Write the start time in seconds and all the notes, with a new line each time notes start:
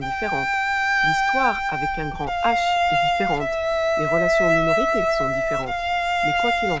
0.00 G5
2.26 F5
3.40 E5
5.66 F5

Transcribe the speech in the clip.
différentes. L'histoire avec un grand H est différente, les relations aux minorités sont différentes, mais quoi qu'il en